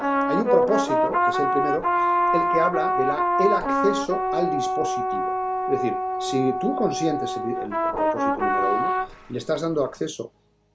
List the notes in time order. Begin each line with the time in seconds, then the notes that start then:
0.00 C#4
0.44 B3
0.67 C#4
0.88 D#4
1.13 F4
1.34 F#4
1.83 F4
2.72 F#4
3.17 F4
3.64 C#4
4.08 F#4
7.70 E4
7.97 D#4
8.16 C#4
8.40 F#4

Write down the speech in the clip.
Hay un propósito, que es el primero, el que habla de la, el acceso al dispositivo. Es decir, si tú consientes el, propósito número uno, le estás dando acceso